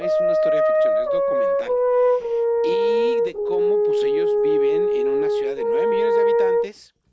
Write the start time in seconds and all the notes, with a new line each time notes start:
0.00 D#5
1.07 C#5
1.65 B4
2.21 A#4
3.34 G#4
5.56 A#4